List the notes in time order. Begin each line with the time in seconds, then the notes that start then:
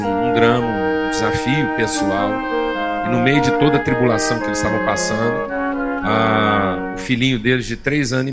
0.00 A#3 D4 A#4 F5
0.56 D#3 D#4 G5
1.65 D#4
1.94 D4
2.15 C4 C5
2.49 A#3
2.73 G#3 F5
3.01 F3
3.29 A#3 D4 A#4
3.58 G#4
3.83 D#3 D#4 D#5
4.10 G4
4.39 G#3 G#4 C5
4.65 F#3
4.92 F3 G#3 C#5
5.21 D#3
5.46 C#3 C#4 F#4
5.72 F4 B4
6.01 F#3 F#4 A#4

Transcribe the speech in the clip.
um, um drama, um desafio pessoal, e no meio de toda a tribulação que eles estavam passando, a, o filhinho deles de três anos